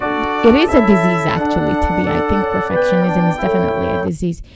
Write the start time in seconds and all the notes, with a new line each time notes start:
0.00 D4 F#4 A4 D5
0.67 C#4 E4 E5
1.36 D4 F#5
2.02 A4 D5
2.37 C#4
2.70 B3 B4 G5
3.05 D4
3.37 A3 E4 C#5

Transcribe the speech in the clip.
it is a disease actually to me. I think perfectionism is definitely a disease.